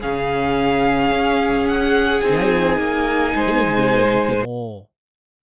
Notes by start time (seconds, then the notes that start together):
0.00 C#3 C#4 G#4 F5
1.10 C#4
1.67 F#5
2.21 C4 D#4 G#5
2.77 A#3
3.34 G#3 C5